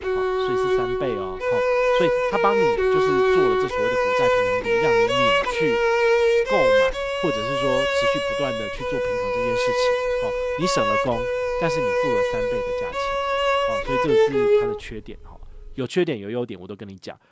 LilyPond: \new Staff \with { instrumentName = "violin" } { \time 4/4 \tempo 4 = 130 fis'2. b'4~ | b'4 ais'4 fis'2 | b'2 ais'4 cis''8. b'16 | ais'2 c''4 cis''4~ |
cis''2. b'4~ | b'2. cis''4 | b'1 | cis''2 b'8 a'8 gis'4 | }